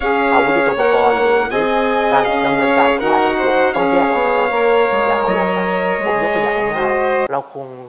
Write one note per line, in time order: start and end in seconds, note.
0.00 0.75 C#4
0.00 0.77 G#4
0.00 1.47 C#5
0.00 0.74 F5
0.76 1.50 A#3
0.76 1.50 A#4
0.76 1.50 F#5
1.50 2.25 C4
1.50 3.00 G#4
1.50 2.61 D#5
1.50 2.24 G#5
2.24 3.00 C#4
2.24 2.99 F5
2.61 2.99 C#5
2.99 3.75 D#4
2.99 3.73 F#4
2.99 3.36 A#4
2.99 3.73 F#5
3.37 3.74 C5
3.73 4.13 C#4
3.73 4.48 G#4
3.73 6.74 C#5
3.73 5.23 F5
4.13 4.50 B3
4.50 4.87 A#3
4.50 6.01 A#4
4.91 5.26 G#3
5.26 5.98 F#3
5.26 7.27 D#5
5.98 7.27 G#3
5.98 6.72 G#4
6.72 7.27 F#4
6.72 7.27 C5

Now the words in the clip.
อาวุธยุทโธปกรณ์ หรือการดำเนินการทั้งหลายทั้งปวงเนี่ยต้องแยกออกจากกันอย่ามารวมกันผมยกตัวอย่างง่ายเราคง